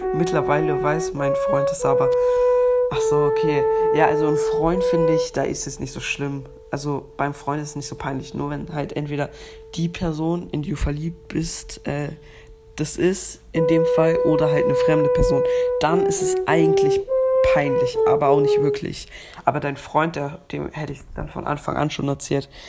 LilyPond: \new Staff \with { instrumentName = "horn" } { \time 4/4 \tempo 4 = 102 fis'2 cis''4 b'4~ | b'4 a'2. | b'4 a'2.~ | a'1~ |
a'1~ | a'2. b'4~ | b'2. g'8 fis'8 | g'4 c''4 b'8 a'8 gis'4 | }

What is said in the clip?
Mittlerweile weiß mein Freund es aber. Ach so, okay. Ja, also ein Freund finde ich, da ist es nicht so schlimm. Also beim Freund ist es nicht so peinlich. Nur wenn halt entweder die Person, in die du verliebt bist, äh, das ist in dem Fall oder halt eine fremde Person, dann ist es eigentlich peinlich, aber auch nicht wirklich. Aber dein Freund, der, dem hätte ich dann von Anfang an schon erzählt,